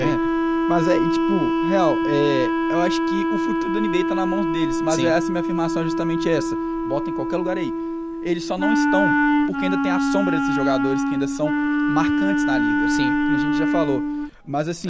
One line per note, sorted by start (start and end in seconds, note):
0.00 8.55 E4
8.57 9.50 D4
9.50 11.40 C#4
11.42 14.28 D4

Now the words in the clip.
É. Mas é, e tipo, real, é, eu acho que o futuro da NBA tá na mão deles. Mas Sim. essa minha afirmação é justamente essa. Bota em qualquer lugar aí. Eles só não estão porque ainda tem a sombra desses jogadores que ainda são marcantes na liga. Sim. Que a gente já falou. Mas assim.